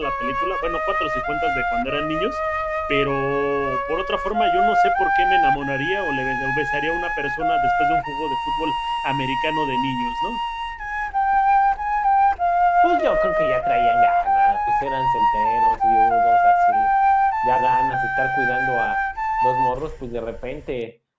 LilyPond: \new Staff \with { instrumentName = "flute" } { \time 4/4 \tempo 4 = 97 cis''4 dis''4 f''4 dis''4~ | dis''4 cis''2 f''4 | g''4 gis''2. | f''4 ais''2.~ |
ais''4. gis''8 g''4 gis''8 g''8 | f''4 dis''4 f''4 g''8 gis''8 | ais''4 a''8 g''8 f''4 g''4 | a''4 g''2 a''4 | }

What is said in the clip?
la película, bueno, cuatro si cuentas de cuando eran niños, pero por otra forma yo no sé por qué me enamoraría o le besaría a una persona después de un juego de fútbol americano de niños, ¿no? Pues yo creo que ya traían ganas, pues eran solteros, viudos, así ya ganas de estar cuidando a dos morros, pues de repente